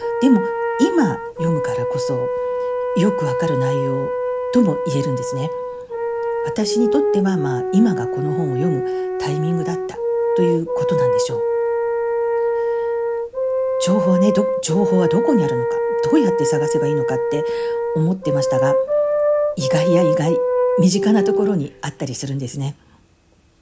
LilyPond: \new Staff \with { instrumentName = "horn" } { \time 4/4 \tempo 4 = 89 ais'2 b'2~ | b'1~ | b'8. ais'4 gis'4 fis'4~ fis'16~ | fis'2~ fis'8. ais'4 b'16~ |
b'8. ais'2. c''16~ | c''4.~ c''16 ais'2~ ais'16~ | ais'2. c''4 | d''4 c''4 b'4 g'4 | }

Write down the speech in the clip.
でも今読むからこそよくわかる内容とも言えるんですね。私にとってはまあ今がこの本を読むタイミングだったということなんでしょう。情報はね情報はどこにあるのかどうやって探せばいいのかって思ってましたが意外や意外身近なところにあったりするんですね。